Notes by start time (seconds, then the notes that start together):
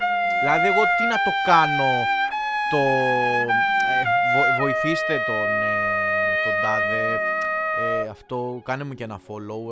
0.00 F5
1.14 G5
2.30 G#5
3.48 G5
4.05 F5
4.59 D#5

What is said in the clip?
Δηλαδή εγώ τι να το κάνω το ε, βοηθήστε τον, ε, τον τάδε. Ε, αυτό κάνε μου και ένα follow.